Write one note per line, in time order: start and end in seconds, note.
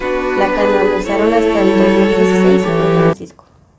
0.00 1.03 B3
0.00 1.05 D4
0.00 0.52 F#4
0.00 1.04 B4
0.54 1.04 G#4
1.04 1.59 A3
1.04 2.09 E4
1.04 3.13 A4
1.04 3.13 C#5
1.59 2.10 G3
2.09 2.63 F#3
2.09 2.62 F#4
2.63 3.13 E3
2.63 3.13 G4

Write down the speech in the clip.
La canonizaron hasta el 2016 y fue Francisco,